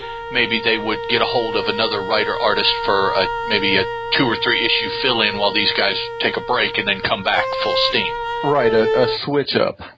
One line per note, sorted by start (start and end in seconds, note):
0.00 7.33 A#4
7.33 7.94 C5
7.94 8.55 A#4
8.56 9.17 A4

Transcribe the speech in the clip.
maybe they would get a hold of another writer artist for a maybe a two or three issue fill in while these guys take a break and then come back full steam. Right, a, a switch up.